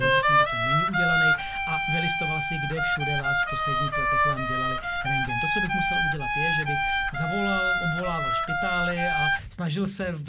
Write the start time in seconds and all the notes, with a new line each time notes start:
0.00 C5
0.22 D5
0.45 E5
0.93 F5
1.37 G5
2.75 F5
2.99 G5
3.23 F5
3.46 D#5
3.91 D5
4.35 D#5
4.82 F5
5.04 G5
5.28 G#5
5.68 G5
6.19 G#5
6.65 G5
7.13 F5
8.02 E5
8.47 F5
8.96 G5